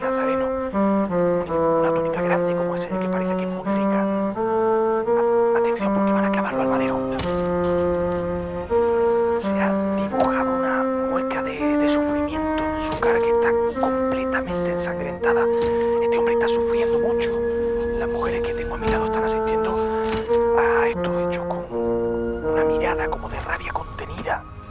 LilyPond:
\new Staff \with { instrumentName = "bassoon" } { \time 4/4 \tempo 4 = 83 c'4 g8 f8 e4 f4 | fis4 g4 a4 ais4 | g4 c4 f2 | ais4 g4 c'2 |
d'4 dis'4 ais4 c'4 | f4 ais2.~ | ais2 a2 | ais4 f4 ais,4 dis4 | }